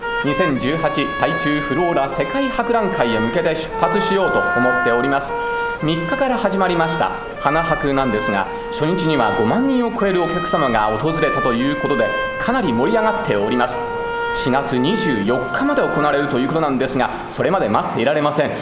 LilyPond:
\new Staff \with { instrumentName = "oboe" } { \time 4/4 \tempo 4 = 114 ais'8 c''8 cis''2. | c''4 ais'2 a'4 | f'2 ais'4 c''4 | ais'2 d''4 c''4 |
ais'2. dis''4~ | dis''4 d''4 c''2 | ais'4. a'8 ais'2 | a'4 f'2. | }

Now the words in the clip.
2018台中フローラ世界博覧会へ向けて出発しようと思っております。3日から始まりました。花博なんですが初日には5万人を超えるお客様が訪れたということで かなり盛り上がっております。4月24日まで行われるということなんですがそれまで待っていられません。